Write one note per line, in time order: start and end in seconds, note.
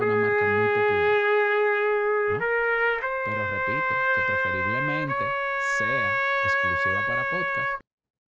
0.00 2.40 G#4
2.40 3.00 A#4
3.02 5.08 C5
5.08 7.78 C#5